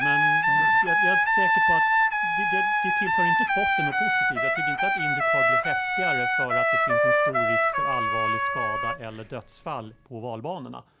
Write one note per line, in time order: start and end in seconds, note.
0.00 0.42 G#5
0.42 0.85 A5
0.85 1.26 G#5
1.26 2.11 A5
2.11 3.06 G#5
3.06 3.48 A5
3.48 3.91 G5
3.91 4.34 F#5
4.35 4.55 E5
4.55 4.77 F#5
4.78 4.99 G5
4.99 5.20 F#5
5.20 5.62 E5
5.63 6.49 F#5
6.49 6.89 E5
6.89 7.31 D5
7.33 7.73 E5
7.73 9.01 C#5